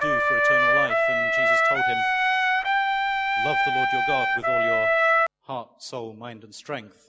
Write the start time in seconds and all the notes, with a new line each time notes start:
0.00 D5
0.89 E5
1.75 F#5
2.64 G5
4.42 E5